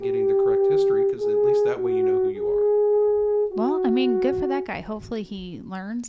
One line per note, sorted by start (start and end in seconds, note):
0.00 1.17 G4
1.17 1.75 G#4
1.75 2.34 F#4
2.34 3.50 G#4
3.50 4.68 F#4